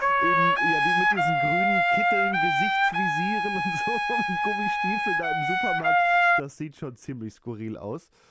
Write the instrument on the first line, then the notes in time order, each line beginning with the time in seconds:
trumpet
0.00 C#5
0.56 G#5
1.16 F5
2.33 G5
2.93 G#5
5.23 F#5
5.83 F5